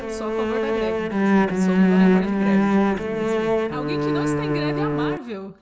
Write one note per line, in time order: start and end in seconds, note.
0.00 1.10 A3
1.10 1.47 G3
1.50 2.23 F#3
2.23 2.97 G3
2.98 3.69 A3
3.69 5.17 D3